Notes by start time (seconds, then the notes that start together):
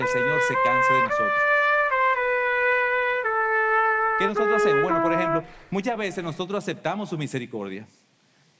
0.00 B4
0.53 C5
1.09 D5
1.90 C5
2.15 B4
3.24 A4
4.35 G#4
4.89 E4